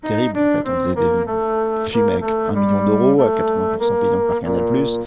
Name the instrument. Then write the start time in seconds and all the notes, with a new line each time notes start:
bassoon
0.03 D#4
0.34 D4
0.64 C4
0.95 A#3
1.26 A3
1.93 A#3
2.20 A3
2.53 G3
3.16 A3
3.78 A#3
4.43 A#2